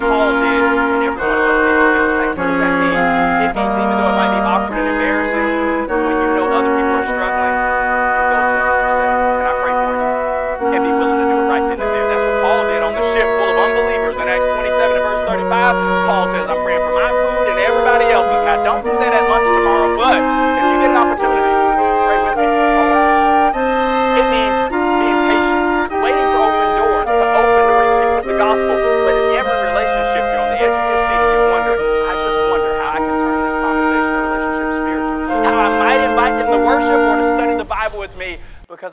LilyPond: <<
  \new Staff \with { instrumentName = "flute" } { \time 4/4 \tempo 4 = 51 ais'4 c''4 cis''8 f''8 dis''4 | b'4 cis''4 dis''2~ | dis''8 e''8 fis''4 e''2 | dis''4 cis''4 dis''4 f''4 |
ais''4 gis''4 g''4 f''8 g''8 | a''4 ais''4 g''4 f''4 | dis''4 f''2 g''4~ | g''2 f''2 | }
  \new Staff \with { instrumentName = "oboe" } { \time 4/4 f'4 fis'4 gis'4 ais'4 | gis'4 fis'2.~ | fis'2 b'4 cis''4 | b'4 ais'4 b'2 |
d''4 c''4 ais'8 c''8 d''4 | dis''4 f''4 dis''4 d''4 | dis''2 d''4 dis''4 | ais'2 c''4 ais'4 | }
  \new Staff \with { instrumentName = "clarinet" } { \time 4/4 cis'4 dis'4 cis'8 c'8 ais4 | dis'8 e'8 dis'8 cis'8 b2~ | b4 cis'4 gis'4 fis'4~ | fis'2. gis'4 |
b8 f'8 dis'8 f'8 g'8 gis'8 ais'4 | c''4 f'4 g'8 gis'8 ais'8 gis'8 | g'4 c''4 ais'2 | dis'2. d'4 | }
  \new Staff \with { instrumentName = "bassoon" } { \time 4/4 ais4 dis4 f4 g4 | gis4 ais4 b2~ | b4 ais4 gis4 ais4 | b4 fis4 b4 ais8 gis8 |
ais4 c'8 d'8 dis'4 d'4 | c'4 d'4 dis'4 ais4 | c'8 ais8 gis4 ais4 dis4 | dis'2 a4 ais4 | }
>>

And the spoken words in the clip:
Paul did, and every one of us needs to do the same. What does that mean? It means even though it might be awkward and embarrassing, when you know other people are struggling, you go to them and you say, Can I pray for you? And be willing to do it right then and there. That's what Paul did on the ship full of unbelievers. In Acts 27 and verse 35, Paul says, I'm praying for my food and everybody else's. Now, don't do that at lunch tomorrow, but if you get an opportunity, pray with people. Paul did. It means being patient waiting for open doors to open to reach people with the gospel. But in every relationship, you're on the edge of your seat and you're wondering, I just wonder how I can turn this conversation or relationship spiritual. How I might invite them to worship or to study the Bible with me because